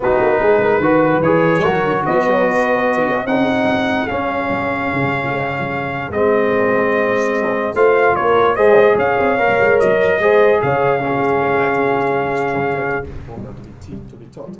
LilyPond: <<
  \new Staff \with { instrumentName = "trumpet" } { \time 4/4 \tempo 4 = 147 b'2. cis''4~ | cis''4 dis''2. | fis''2 f''2~ | f''2. dis''4~ |
dis''2. f''4 | cis''4 dis''4 f''2 | dis''2 f''2~ | f''1 | }
  \new Staff \with { instrumentName = "horn" } { \time 4/4 fis'4 gis'8 ais'8 b'2 | ais'4 b'2. | gis'1~ | gis'1~ |
gis'2. c''4 | ais'4 c''4 cis''2~ | cis''4 c''4 cis''4 gis'4~ | gis'1 | }
  \new Staff \with { instrumentName = "trombone" } { \time 4/4 dis'2 fis'4 gis'4 | fis'1 | dis'2 cis'2~ | cis'2. c'4~ |
c'2. f'4~ | f'4 gis'2 ais'4~ | ais'4 gis'2 cis'4~ | cis'1 | }
  \new Staff \with { instrumentName = "tuba" } { \time 4/4 b8 ais8 gis4 dis4 e4 | fis4 b2. | c'2 cis'2 | cis2. gis4~ |
gis2. a4 | ais4 gis4 cis'8 c'8 ais8 gis8 | fis4 gis4 cis2~ | cis1 | }
>>